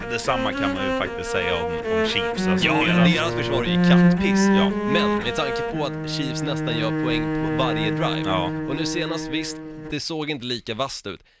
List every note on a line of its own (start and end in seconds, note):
0.00 0.24 A#3
0.27 0.53 C4
0.53 0.76 C#4
0.76 1.02 C4
1.06 1.84 A#3
1.84 2.09 A3
2.09 2.35 A#3
2.36 2.61 F#3
2.61 2.86 D#3
2.86 3.12 F3
3.13 3.65 A#2
3.65 4.17 F3
4.17 4.69 G3
4.69 5.22 G#3
5.22 5.73 A#3
5.73 9.90 D#3